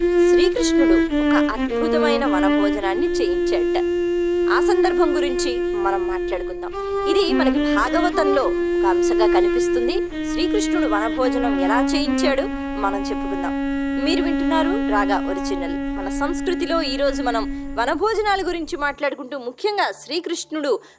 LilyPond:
\new Staff \with { instrumentName = "viola" } { \time 4/4 \tempo 4 = 107 f'4 e'4 d'8. c'16 ais4 | d'4 f'2.~ | f'1 | g'4 c'8 d'8 dis'8 g'8 f'4~ |
f'2 dis'2 | cis'4. c'8 cis'2~ | cis'1~ | cis'1 | }